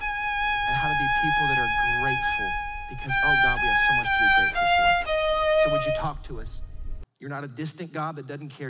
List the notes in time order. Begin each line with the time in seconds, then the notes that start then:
0.00 G#5
3.08 G5
3.56 G#5
4.04 G5
4.54 F5
5.05 D#5